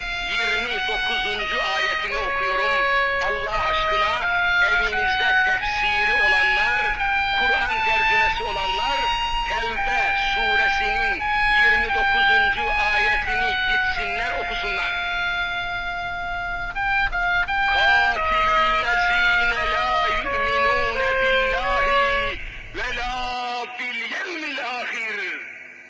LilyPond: \new Staff \with { instrumentName = "oboe" } { \time 4/4 \tempo 4 = 86 f''4 fis''4 dis''4 cis''4~ | cis''4 dis''4 f''4 fis''4 | gis''2 g''4 a''4 | ais''2 g''2 |
gis''4 g''4 gis''4 fis''4 | f''1 | g''8 f''8 g''4 dis''4 f''4 | dis''4 cis''4 c''4 cis''4 | }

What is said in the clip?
29. ayetini okuyorum. Allah aşkına evinizde tefsiri olanlar, Kur'an tercümesi olanlar Tevbe suresinin 29. ayetini gitsinler okusunlar. La yu'minune billahi ve la bil yevmil ahir.